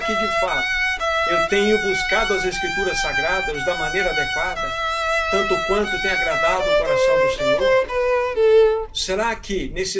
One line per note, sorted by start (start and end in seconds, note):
0.00 0.47 E5
0.47 0.98 F#5
0.99 1.49 E5
1.49 2.50 F#5
2.51 3.53 G5
3.54 4.55 F#5
4.55 5.82 E5
5.83 6.30 F#5
6.30 6.55 E5
6.59 6.84 D5
6.85 7.35 C5
7.38 7.59 D5
7.59 7.84 C5
7.88 8.35 B4
8.35 8.85 A4